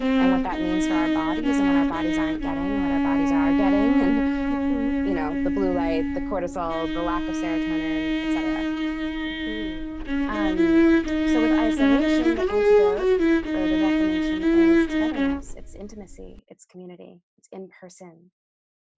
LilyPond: \new Staff \with { instrumentName = "viola" } { \time 4/4 \tempo 4 = 125 c'4 dis'2 cis'4 | dis'4 cis'2.~ | cis'1~ | cis'2 dis'2~ |
dis'1~ | dis'4 cis'8 dis'8 e'4 dis'4~ | dis'8 cis'8 dis'8 e'16 fis'16 gis'4 fis'8 e'8 | dis'2 e'4 dis'8 cis'8 | }